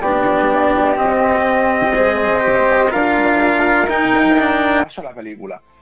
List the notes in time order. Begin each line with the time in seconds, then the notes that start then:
0.00 B3 D4 G4 D5
0.95 C4 D#5
1.95 G#4 C5
2.39 G4
2.90 D4 F4 A#4 F5
3.87 D#4 G5
4.39 D4